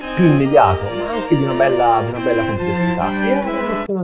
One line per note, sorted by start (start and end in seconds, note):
0.00 0.42 C4
0.00 0.20 D#4
0.00 0.85 D#5
0.00 0.43 G#5
0.20 0.42 F4
0.42 1.49 A#3
0.42 0.87 G4
0.42 2.14 A#5
0.85 1.10 F4
0.85 1.07 D5
1.10 1.29 D#4
1.10 1.27 C5
1.27 2.14 F4
1.27 2.13 D5
1.52 1.72 A3
1.72 2.15 A#3
2.14 2.59 C4
2.14 2.56 E4
2.14 3.22 C5
2.14 2.57 G5
2.56 2.99 F3
2.56 2.77 F4
2.56 3.00 A5
2.78 2.99 E4
2.99 3.42 G3
2.99 3.42 D4
2.99 3.42 G5
3.22 3.86 B4
3.43 3.86 G#3
3.43 3.65 E4
3.43 3.86 E5
3.66 3.86 D4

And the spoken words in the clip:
più immediato, ma anche di una, bella, di una bella complessità e avrà anche una